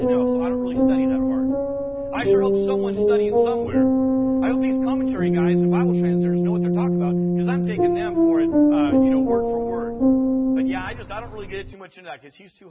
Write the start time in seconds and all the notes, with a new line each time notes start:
0.00 B3
0.75 C4
1.48 C#4
2.23 G3
2.95 G#3
3.31 A#3
3.72 C4
5.16 F3
7.78 F4
8.13 E4
8.51 D4
8.91 C4
9.26 A#3
9.99 C4